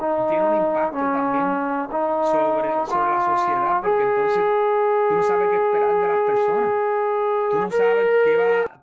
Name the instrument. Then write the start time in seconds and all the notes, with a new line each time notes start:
trombone
0.00 D#4
0.92 C#4
1.91 D#4
2.90 F4
3.82 G#4
7.70 A#4